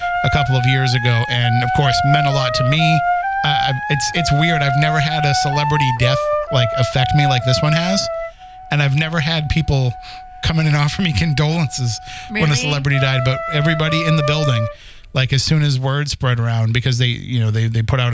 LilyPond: \new Staff \with { instrumentName = "flute" } { \time 4/4 \tempo 4 = 130 f''4 fis''4 gis''4 fis''4 | f''4 dis''4 f''4 g''4 | gis''4 f''2 fis''4 | a''4 d''4 e''4 fis''4 |
e''2 fis''2~ | fis''1~ | fis''1 | e''2 d''2 | }